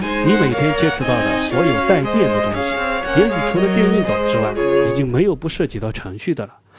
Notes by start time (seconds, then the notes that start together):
0.00 G#3 D#4 C5 G#5
0.26 F#5
0.50 A#3 A#4 C#5 F5
0.78 F#5
0.99 C4 D#4 D#5 G#5
1.50 C#4 F4 C#5 F5
1.78 F#4
2.01 G#3 G#4 C5 D#5
2.53 C#4 C#5 F5
2.77 C4
3.04 A#3 C#4 F#5
3.28 G#3 G#4 F5
3.53 F#3 A#4 D#5
4.03 G#3 G#4 C5
4.44 F#4
4.54 C#3 F4 G#4 C#5